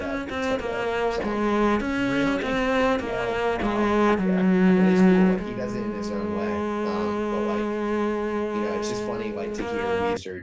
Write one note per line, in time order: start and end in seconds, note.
0.00 0.28 C#4
0.29 0.59 C4
0.59 1.19 A#3
1.23 1.80 G#3
1.80 2.40 C#4
2.42 2.99 C4
2.99 3.59 A#3
3.62 4.18 G#3
4.18 5.38 F#3
5.38 9.58 G#3
9.60 10.17 A#3